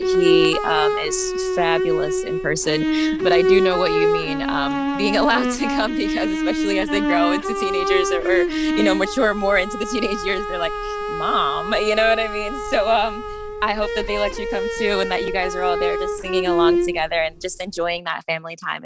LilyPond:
\new Staff \with { instrumentName = "viola" } { \time 4/4 \tempo 4 = 113 fis'4 gis'4 fis'2~ | fis'4 dis'4 fis'4 gis'4 | cis'2 b8 cis'8 dis'4~ | dis'4 d'4 g'4. f'8 |
dis'4 gis'2.~ | gis'1~ | gis'2 ais'8 c''8 ais'4~ | ais'4 gis'4. fis'8 f'4 | }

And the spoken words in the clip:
He um, is fabulous in person, but I do know what you mean. Um, being allowed to come because, especially as they grow into teenagers or, or, you know mature more into the teenage years, they're like, "Mom," you know what I mean. So um, I hope that they let you come too and that you guys are all there just singing along together and just enjoying that family time.